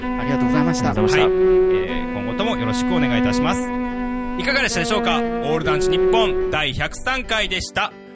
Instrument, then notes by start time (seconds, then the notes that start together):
viola
0.00 B3
0.96 F#3
1.87 B3
4.69 A#3
5.62 F#3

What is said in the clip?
ありがとうございましたありがとう。ございましはい。えー今後ともよろしくお願いいたします。いかがでしたでしょうか？オールダンチ日本第103回でした。